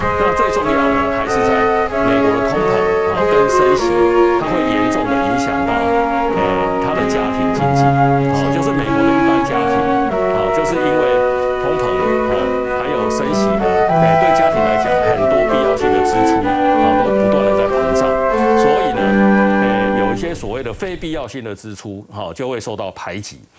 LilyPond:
<<
  \new Staff \with { instrumentName = "flute" } { \time 4/4 \tempo 4 = 95 dis''4 e''4 fis''4 e''8 dis''16 e''16 | dis''2 cis''4 dis''4 | f''2 dis''2 | f''4 cis''4 gis''4 fis''4 |
e''4 dis''2.~ | dis''4 e''8 fis''8 g''4 fis''4 | e''4 fis''4 g''4 d''4 | e''4 fis''4 g''2 | }
  \new Staff \with { instrumentName = "flute" } { \time 4/4 c''4 cis''4 dis''4 cis''4~ | cis''4 c''4 ais'4 gis'4~ | gis'4 ais'2 gis'4~ | gis'2 cis''2 |
ais'4 b'2.~ | b'4. dis''8 e''4. dis''8 | e''8 c''16 b'16 a'4 b'2 | c''2 b'2 | }
  \new Staff \with { instrumentName = "viola" } { \time 4/4 gis'2 a'4 gis'4 | a'4 gis'8 fis'8 f'4 dis'4 | cis'2. c'4 | cis'2 e'4 cis'4 |
fis'1~ | fis'4 g'8 a'8 b'4 c''8 b'16 a'16 | g'16 fis'16 g'8 fis'8 e'8 d'4 g'4~ | g'4 a'4 d'2 | }
  \new Staff \with { instrumentName = "double bass" } { \time 4/4 gis4 cis'4 c'4 cis'4 | fis4 gis4 ais4 c'4 | cis'4 ais4 fis4 gis4 | cis2 cis'4 ais4 |
fis4 b2 a8 c'8 | b8 a8 g8 fis8 e8 e'8 a8 b8 | c'8 a8 d'8 c'8 b8 a8 g4 | c'4 a4 g2 | }
>>